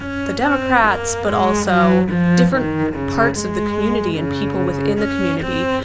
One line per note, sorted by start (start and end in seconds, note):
0.00 0.41 C#4
0.41 0.83 C4
0.85 1.26 A#3
1.26 1.66 G#3
1.66 2.08 F#3
2.11 2.52 F3
2.52 2.93 D#3
2.94 3.34 C#3
3.34 4.14 G#3
4.14 4.97 C#3
4.97 5.39 C#4
5.42 5.83 C4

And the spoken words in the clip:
the Democrats, but also different parts of the community and people within the community,